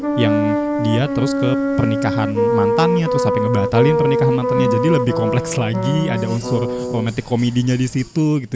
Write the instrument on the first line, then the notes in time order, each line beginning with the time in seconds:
bassoon
0.00 D4
1.01 C#4
2.34 A#3
3.02 B3
3.72 A#3
4.39 B3
5.05 E3
5.72 F#3
6.40 B2